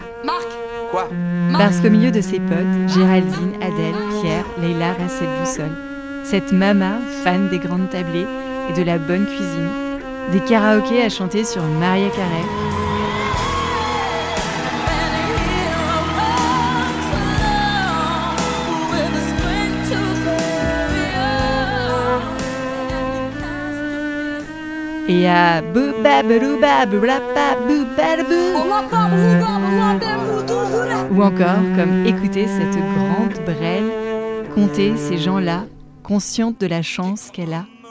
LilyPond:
\new Staff \with { instrumentName = "cello" } { \time 4/4 \tempo 4 = 54 ais4 f4 fis4 gis4 | ais8 c'8 cis'2 c'4 | cis'4 c'4 ais4 gis4 | ais4 dis2.~ |
dis4 dis'4. d'8 c'8 b8 | c'4 d'4 dis'4 a4 | b4 c'4 f8 g8 c4 | fis4 g4 a4 d4 | }